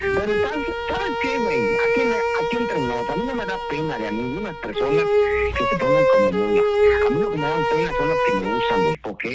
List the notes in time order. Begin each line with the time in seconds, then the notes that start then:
0.01 G4
0.25 G#4
0.51 A#4
4.73 G#4
5.54 C#5
5.79 C5
6.31 G#4
7.36 A#4
7.89 B4
8.43 A#4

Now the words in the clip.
Pero tal- ¿sabes qué, güey? Aquí, aquí entre nosotros, a mí no me da pena de a ninguna persona que se pongan como mula. A mí lo que que me dan pena son los que lo usan, güey, porque